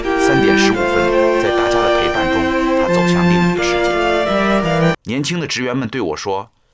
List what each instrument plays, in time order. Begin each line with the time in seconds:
0.00 cello A#3, viola E4, violin G4 G5
0.37 cello G3
0.74 cello A3, viola F4, violin C5 F5
1.12 violin G5
1.44 cello A#3, violin D5
2.15 cello C4, viola E4, violin C5
2.86 cello F3, viola F4, violin A5
3.55 cello A#3, violin D5 F5
3.91 cello A3
4.24 cello G3, viola A#4, violin E5
4.63 cello E3, violin F5
4.80 violin G5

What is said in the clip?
三点十五分，在大家的陪伴中，他走向另一个世界。年轻的职员们对我说